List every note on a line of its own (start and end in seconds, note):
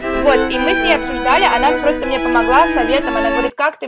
0.00 0.52 C4
0.00 1.52 E4
0.00 0.24 G4
0.00 0.25 E5
0.24 0.49 A4
0.24 0.51 F#5
0.52 0.77 B3
0.52 3.01 B4
0.52 0.97 G5
0.77 1.01 A3
0.97 2.01 B3
0.97 1.97 F#5
1.53 2.02 D#4
2.01 2.51 E4
2.01 3.50 E4
2.01 3.02 G#5
2.53 3.02 D#4
3.01 3.50 C#4
3.01 3.50 C#5
3.01 3.50 A5